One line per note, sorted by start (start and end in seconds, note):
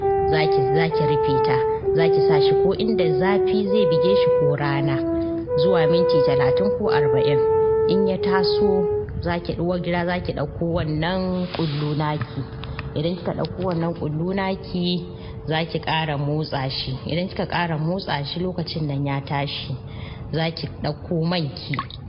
0.00 0.90 G4
0.90 1.81 A4
1.83 2.74 G4
2.75 3.65 F#4
3.65 4.56 B4
4.57 5.47 E4
5.47 6.81 B4
6.81 8.16 A4
8.16 9.07 G#4
9.07 21.79 A4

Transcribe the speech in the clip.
za ki rufe ta. Za ki sa shi ko inda zafi zai bige shi ko rana. Zuwa minti talatin ko arba'in. In ya taso za ki ɗuwa gida za ki ɗauko wannan ƙullu naki. Idan kika ɗauko wannan ƙullu naki za ki ƙara motsa shi. Idan kika ƙara motsa shi lokacin nan ya tashi za ki ɗauko manki